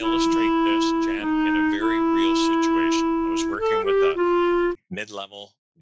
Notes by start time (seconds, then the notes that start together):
0.00 E4
1.19 D#4
1.78 E4
3.58 A4
3.84 G4
4.14 F4